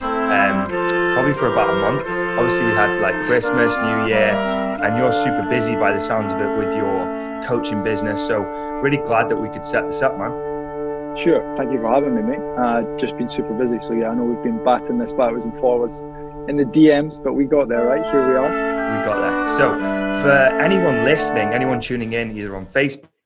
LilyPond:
<<
  \new Staff \with { instrumentName = "flute" } { \time 4/4 \tempo 4 = 88 c''1~ | c''4 d''4 e''4 f''4 | e''2. fis''4~ | fis''1~ |
fis''1~ | fis''1~ | fis''2 e''2 | d''4 e''2 fis''4 | }
  \new Staff \with { instrumentName = "oboe" } { \time 4/4 e'4 a'4 ais'4 a'4~ | a'4 f'4 ais'4 a'4~ | a'1~ | a'1~ |
a'1~ | a'1~ | a'2~ a'8 e'8 a'8 g'8 | fis'4 b'4 a'2 | }
  \new Staff \with { instrumentName = "clarinet" } { \time 4/4 c'4 f'4 g'4 f'4~ | f'8 dis'8 d'8 c'8 ais8 c'8 d'4~ | d'4 cis'2 d'4~ | d'1~ |
d'1~ | d'1~ | d'2. cis'4 | d'2 cis'4 a4 | }
  \new Staff \with { instrumentName = "bassoon" } { \time 4/4 a8 g8 f4 e4 f4~ | f4 ais8 a8 g4 d4 | a2. d'4~ | d'4 d2.~ |
d1~ | d1~ | d2 a2 | b8 a8 g4 a4 d4 | }
>>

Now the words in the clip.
um, probably for about a month. Obviously, we had like Christmas, New Year, and you're super busy by the sounds of it with your coaching business. So really glad that we could set this up, man. Sure. Thank you for having me, mate. Uh, just been super busy. So yeah, I know we've been batting this backwards and forwards in the DMs, but we got there, right? Here we are. We got there. So for anyone listening, anyone tuning in either on Facebook